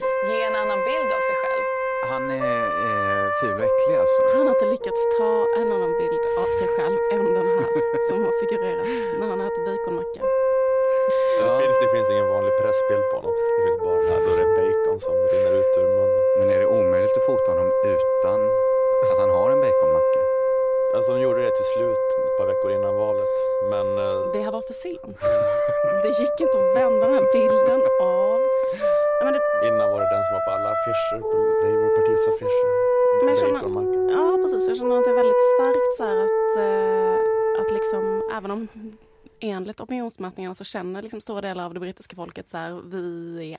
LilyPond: \new Staff \with { instrumentName = "horn" } { \time 4/4 \tempo 4 = 50 c''2 d''4 c''4 | ais'1~ | ais'8 c''2~ c''8 ais'8 a'8~ | a'8 c''2.~ c''8~ |
c''1~ | c''4 d''4 c''2 | d''4 e''4 a'4 b'4 | fis'4 b'4 a'2 | }